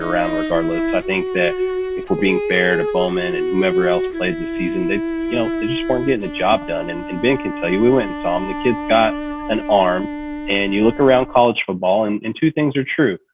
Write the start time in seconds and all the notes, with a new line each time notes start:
0.00 D#4
0.52 E4
1.01 F#4
2.07 G#4
3.08 F#4
4.12 E4
6.19 D4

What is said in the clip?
around regardless. I think that if we're being fair to Bowman and whomever else played this season, they, you know, they just weren't getting the job done. And, and Ben can tell you, we went and saw him. The kid's got an arm and you look around college football and, and two things are true